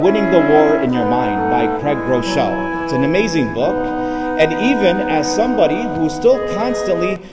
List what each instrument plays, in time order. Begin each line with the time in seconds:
0.00 bassoon C#4, clarinet E4, oboe G#4, flute E5
0.86 bassoon B3, clarinet D#4, oboe B4, flute F#5
1.35 bassoon A3
1.77 clarinet E4, flute G#5
1.83 bassoon G#3
2.24 bassoon F#3
2.72 bassoon E3
3.57 bassoon B3, clarinet D#4, flute F#5
6.27 clarinet G#4, flute D#5